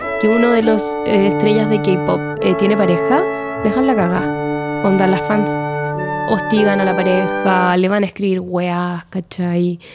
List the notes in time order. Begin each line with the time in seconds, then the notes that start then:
0.00 C#4 E4 A4 E5
0.60 D4 F#5
1.19 D3
2.35 A3 C#4 E5
4.16 D3 D4 F#5
5.95 F#3 A5
6.53 G3 B4 G5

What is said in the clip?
que uno de los eh, estrellas de K-pop eh, tiene pareja, dejan la cagá. Onda, las fans hostigan a la pareja, le van a escribir weas, ¿cachai?